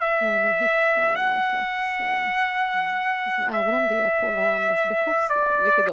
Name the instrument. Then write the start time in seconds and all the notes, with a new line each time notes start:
trumpet
0.00 E5
1.15 F#5
3.52 E5
5.28 D5